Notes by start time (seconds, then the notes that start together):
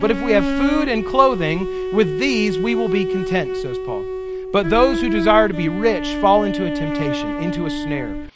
0.00 C#4
0.90 F#4
4.62 E4
5.51 D4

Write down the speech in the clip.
But if we have food and clothing, with these we will be content, says Paul. But those who desire to be rich fall into a temptation, into a snare,